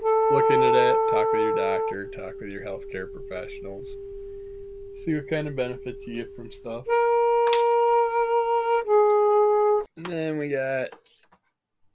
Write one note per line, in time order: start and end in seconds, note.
0.00 1.95 A4
1.95 6.86 G4
6.86 8.83 A#4
8.83 9.82 G#4